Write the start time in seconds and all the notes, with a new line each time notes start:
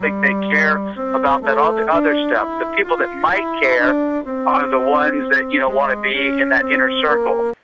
0.00 G3
0.95 C4
1.41 A3
1.91 D4
2.36 E4
2.83 F4
3.32 E4
3.79 D4
4.24 C4
5.66 G#3
6.13 C#4
6.59 C4
7.07 A#3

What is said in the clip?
think they care about that other other stuff. The people that might care are the ones that you know want to be in that inner circle